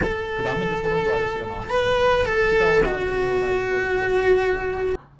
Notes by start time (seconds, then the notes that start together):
0.03 A4
1.70 B4
2.25 A4
2.85 F#4